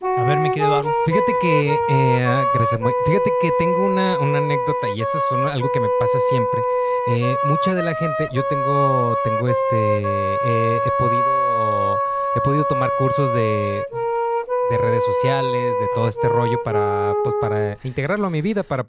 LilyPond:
\new Staff \with { instrumentName = "saxophone" } { \time 4/4 \tempo 4 = 108 fis'4 gis'8 ais'8 b'4 ais'4 | cis''4 b'2.~ | b'4 cis''4 b'2~ | b'4 cis''4 dis''4 cis''4~ |
cis''4 c''4 cis''2~ | cis''1~ | cis''4 ais'4 b'2~ | b'4 ais'4 gis'2 | }